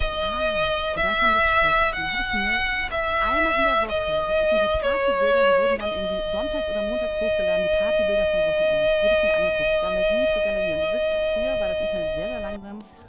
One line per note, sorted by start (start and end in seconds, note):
0.00 0.96 D#5
0.96 1.93 E5
1.93 2.89 F#5
2.90 3.87 E5
3.88 4.82 D#5
4.82 5.79 C#5
5.79 12.56 D#5